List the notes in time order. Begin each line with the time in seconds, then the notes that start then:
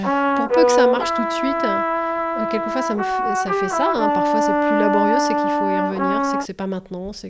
0.04 C#4
0.49 B3
1.00 E4
2.98 F#4
3.47 G4
3.71 E4
3.96 D4
5.97 C#4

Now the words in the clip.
pour peu que ça marche tout de suite, euh, quelquefois, ça, me ça fait ça. Hein. Parfois, c'est plus laborieux, c'est qu'il faut y revenir, c'est que c'est pas maintenant, c'est